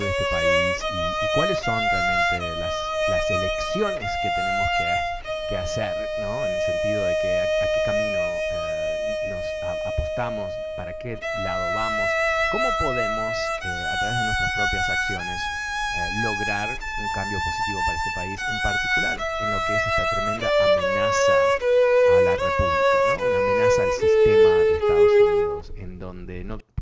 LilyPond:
\new Staff \with { instrumentName = "violin" } { \time 4/4 \tempo 4 = 75 cis''4 dis''4 f''4 dis''4~ | dis''4 f''4. dis''4.~ | dis''1~ | dis''2 e''2~ |
e''4 fis''2 gis''4~ | gis''4 a''2 fis''4 | e''4. d''8 cis''4 b'4 | cis''4 b'4 a'4 gis'4 | }